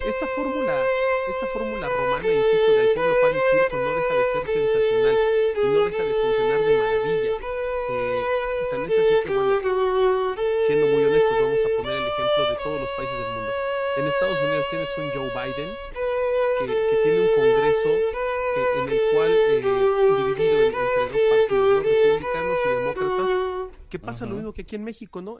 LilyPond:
\new Staff \with { instrumentName = "violin" } { \time 4/4 \tempo 4 = 81 c''2~ c''8 b'8 a'4 | b'8 c''8 b'4 a'4. gis'8 | a'2 b'2 | a'8 g'8 fis'4 a'2 |
d''4 cis''2.~ | cis''4. b'4 a'4.~ | a'8 b'4 a'4 g'4 a'8 | b'8 a'8 g'8 a'8 b'4 fis'4 | }